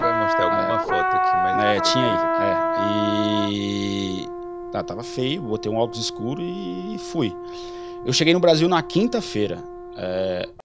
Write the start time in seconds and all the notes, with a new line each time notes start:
0.00 E4
0.89 F#4
1.76 E4
3.51 F4